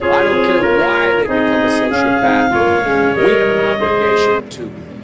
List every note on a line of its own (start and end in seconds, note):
0.00 0.30 C#4
0.00 1.27 F4
0.00 0.62 G#4
0.00 1.25 C#5
0.30 0.61 C4
0.62 1.27 A#3
0.62 1.24 A#4
1.24 1.90 C4
1.24 1.89 D#4
1.24 2.50 G#4
1.24 1.90 D#5
1.89 2.21 C#4
1.89 3.15 F5
2.21 2.53 C4
2.21 2.49 D#4
2.49 2.80 F4
2.49 3.79 C#5
2.55 2.83 A#3
2.83 3.15 G#3
2.83 3.16 C#4
3.15 3.78 G3
3.15 3.78 A#4
3.15 4.40 D#5
3.78 4.40 G#3
3.78 4.40 G#4
3.78 4.40 C5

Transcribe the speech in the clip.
I don't care why they become a sociopath. We have an obligation to